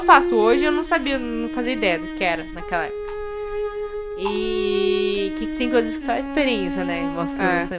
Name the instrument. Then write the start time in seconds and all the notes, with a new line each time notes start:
viola
0.00 F4
0.85 D#4
2.58 G#4
4.29 F#4
5.15 D#4
6.00 C#4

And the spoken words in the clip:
faço hoje, eu não sabia, não fazia ideia do que era naquela época. E que tem coisas que só a experiência, né? Mostra pra É. você